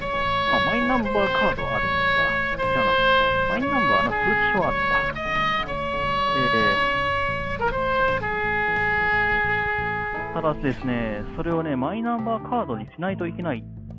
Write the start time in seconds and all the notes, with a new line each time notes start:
0.00 C#5
1.03 C5
1.57 C#5
2.57 C5
3.60 C#5
4.09 G#4
4.61 C#5
5.14 D#5
5.67 C#5
7.59 A#4
7.71 C5
8.21 G#4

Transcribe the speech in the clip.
まあ、マイナンバーカードはあるんですが、じゃあな、マイナンバーの通知書はあるのか。えーただですね、それをね、マイナンバーカードにしないといけない